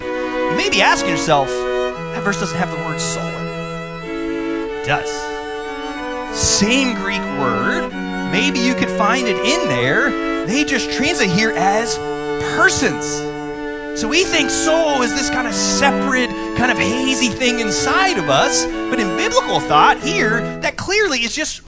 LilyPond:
<<
  \new Staff \with { instrumentName = "violin" } { \time 4/4 \tempo 4 = 93 b'4 cis''4 dis''4 e''4~ | e''2.~ e''16 fis''8.~ | fis''2~ fis''16 e''4.~ e''16~ | e''16 fis''4 cis''4 d''4 e''8.~ |
e''16 fis''2.~ fis''8.~ | fis''2 g''4 fis''4 | e''4 a''2 fis''4 | g''4 fis''2 e''4 | }
  \new Staff \with { instrumentName = "violin" } { \time 4/4 fis'4. e'8 b'2~ | b'2~ b'16 a'4.~ a'16~ | a'4~ a'16 b'4. ais'8 b'8.~ | b'16 ais'2 b'4 a'8.~ |
a'1~ | a'1 | b'4 cis''2 a'4 | b'4 cis''4 b'8 a'8 gis'4 | }
  \new Staff \with { instrumentName = "viola" } { \time 4/4 dis'4 cis'4 fis'4 gis'4~ | gis'2~ gis'16 e'4 d'8.~ | d'2.~ d'16 cis'8 b16~ | b16 cis'4 fis'2 e'8.~ |
e'16 d'2.~ d'8.~ | d'2 e'4 d'4~ | d'8 cis'8 e'2 d'4~ | d'8 e'4. dis'4 b4 | }
  \new Staff \with { instrumentName = "cello" } { \time 4/4 b4 ais4 b4 e4~ | e2~ e16 cis'4 d'8.~ | d'8. cis'8 b8 a8 g4.~ g16~ | g16 fis2 b4 cis'8.~ |
cis'16 d'2 d4.~ d16~ | d4 d'4 cis'4 d'4 | g4 a2 d'8 cis'8 | b4 a4 b4 e4 | }
>>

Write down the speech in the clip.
You may be asking yourself, that verse doesn't have the word soul in it. It does. Same Greek word. Maybe you could find it in there. They just translate here as persons. So we think soul is this kind of separate, kind of hazy thing inside of us. But in biblical thought here, that clearly is just